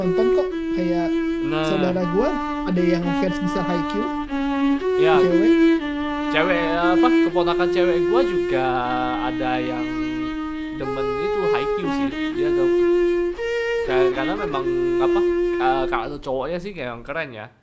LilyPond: \new Staff \with { instrumentName = "viola" } { \time 4/4 \tempo 4 = 119 fis'4 e'2. | d'4. e'8 cis'8 d'4.~ | d'8 cis'4 fis'4 e'4 d'8~ | d'4. e'4 f'4.~ |
f'4. dis'2~ dis'8~ | dis'4. gis'2 cis'8 | dis'8 f'2 ais'4 fis'8 | dis'8 gis'16 fis'16 f'2. | }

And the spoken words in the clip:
nonton kok kayak nah saudara gue ada yang fans besar Haikyuu ya cewek cewek apa keponakan cewek gua juga ada yang demen itu Haikyuu sih dia ada kayak karena memang apa ka- karakter cowoknya sih kayak yang keren ya